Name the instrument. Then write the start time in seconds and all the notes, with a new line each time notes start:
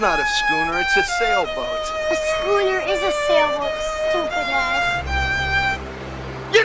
violin
0.00 G#5
0.72 G5
1.07 F5
1.44 D#5
2.87 D5
3.61 D#5
4.29 F5
5.06 G5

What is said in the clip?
not a schooner, it's a sailboat. A schooner is a sailboat, stupid head. You